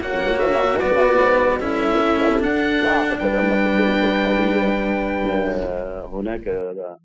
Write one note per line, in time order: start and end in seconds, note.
0.00 0.80 A#3
0.00 1.60 F#4
0.00 0.78 C#5
0.00 0.39 F#5
0.39 0.79 E5
0.78 1.60 B3
0.78 1.58 B4
0.78 1.59 D5
1.59 2.39 C#4
1.59 2.41 E4
1.59 3.19 A4
1.59 2.40 E5
2.39 3.19 D4
2.39 5.61 D4
2.39 3.18 F#5
3.18 5.60 G3
3.18 5.59 B4
3.18 5.58 G5